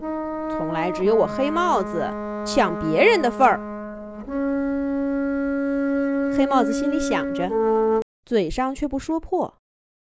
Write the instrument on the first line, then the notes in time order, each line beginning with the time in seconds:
bassoon
0.00 D#4
1.03 G#3
4.26 C#4
7.48 A3